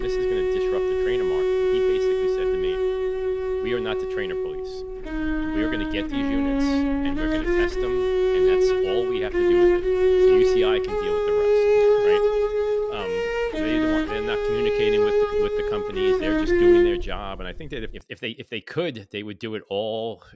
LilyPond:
\new Staff \with { instrumentName = "viola" } { \time 4/4 \tempo 4 = 113 fis'1~ | fis'1~ | fis'4. dis'2 cis'8~ | cis'4. dis'8 f'8 fis'4.~ |
fis'4. f'4 fis'4.~ | fis'8 gis'2.~ gis'8~ | gis'8 ais'4 dis'4 gis'4.~ | gis'2 fis'8 dis'8 f'4 | }